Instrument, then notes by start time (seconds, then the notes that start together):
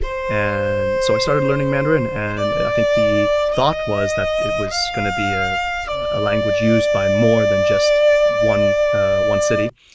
violin
0.02 C5
2.37 D5
3.53 D#5
4.71 F5
5.87 D5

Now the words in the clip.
And so I started learning Mandarin, and I think the thought was that it was going to be a, a language used by more than just one uh, one city,